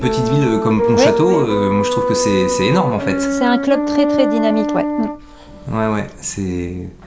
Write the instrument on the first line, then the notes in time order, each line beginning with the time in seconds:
bassoon
0.00 A3
0.76 A#3
1.46 B3
2.95 C#4
3.69 D4